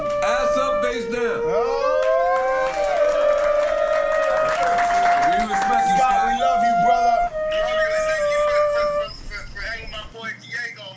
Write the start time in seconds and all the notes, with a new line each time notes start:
0.00 D5
0.92 A#4
1.80 C5
2.74 D5
3.66 D#5
4.55 F5
5.47 G5
6.38 F5
7.30 D#5
8.16 D5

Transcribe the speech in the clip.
Ass up, face down. Oh! We respect you, Scott, Scott. we love you, brother. Love you and thank you for, for, for, for, for hanging with my boy Diego,